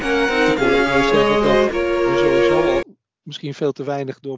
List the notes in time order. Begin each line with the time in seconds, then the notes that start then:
0.00 A#3 C#4 A#4 F#5
0.28 C4 D#4
0.56 C#4 F4 G#4 F5
0.74 F#4
0.85 G#4 C#5
1.10 G#3 D#5
1.41 F#4 C5
1.71 A#3 F4 A#4 C#5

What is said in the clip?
ik hoor ook wel eens zeggen dat er sowieso al misschien veel te weinig door